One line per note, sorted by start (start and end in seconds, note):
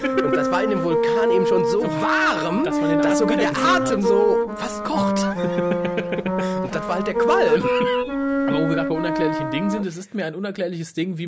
0.00 0.88 C4
0.88 1.78 A#3
1.78 2.67 D#4
2.67 3.54 D4
3.54 3.99 C4
4.02 4.46 A#3
4.46 4.91 G#3
4.93 5.34 G3
5.34 6.23 F3
6.24 6.69 F#3
6.69 7.13 G#3
7.13 7.58 A#3
7.60 8.04 B3
8.06 8.92 C#4
8.92 9.81 D#4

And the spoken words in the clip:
Und das war in dem Vulkan eben schon so warm, dass man den dass Atem sogar der Atem hat. so fast kocht. Und das war halt der Qualm. Aber wo wir gerade bei unerklärlichen Dingen sind, es ist mir ein unerklärliches Ding, wie